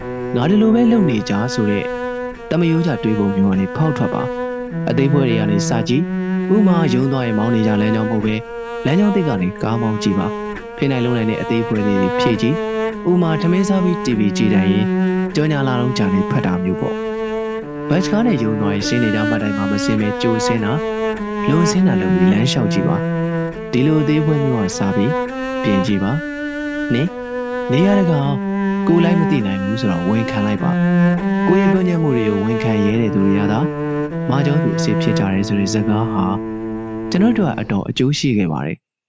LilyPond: \new Staff \with { instrumentName = "cello" } { \time 4/4 \tempo 4 = 51 b,4 b4 ais4 b4 | e4 fis4 b4 ais4 | gis4 ais4 b8 a8 gis4 | fis4 gis4 a4 d4 |
d'8 cis'8 b8 a8 gis8 fis8 e4 | a4 b8 c'8 d'4 b4 | g4 c'4 f8 g8 a4 | d4 e4 a,2 | }